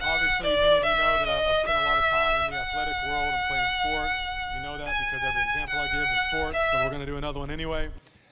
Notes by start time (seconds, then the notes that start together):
0.00 F#5
0.43 D5
0.83 E5
1.25 D#5
1.66 E5
2.50 F#5
4.86 G#5
5.66 F#5
6.53 E5